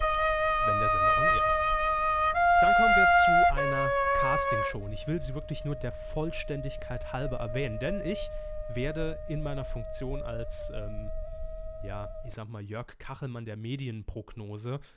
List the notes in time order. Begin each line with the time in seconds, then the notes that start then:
0.00 D#5
2.34 F5
3.56 C#5
4.72 D#5